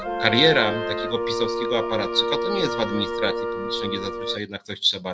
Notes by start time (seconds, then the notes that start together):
0.00 A3 F4 C5 F5
0.59 D#5
1.10 A#3 A#4 D5